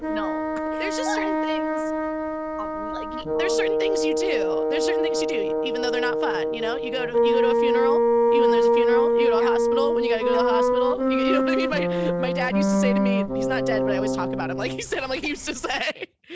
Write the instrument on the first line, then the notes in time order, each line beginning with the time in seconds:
bassoon
0.00 D#4
3.24 D#3
7.11 A#3
10.18 B3
10.96 C4
11.71 F3
12.49 G3
13.26 C3